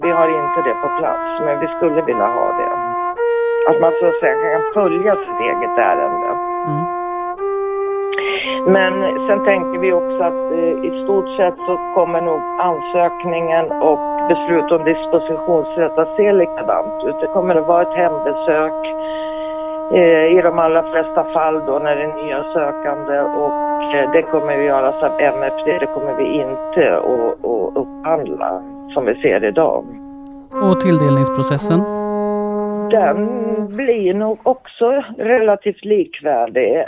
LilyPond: \new Staff \with { instrumentName = "trombone" } { \time 4/4 \tempo 4 = 57 f'4 e'4 f'4 ais'4 | a'8 g'8 f'2 g'4 | c'2. f'4~ | f'4 d'4 dis'2~ |
dis'1~ | dis'2 d'4 dis'4~ | dis'2 cis'2~ | cis'4 c'4 gis2 | }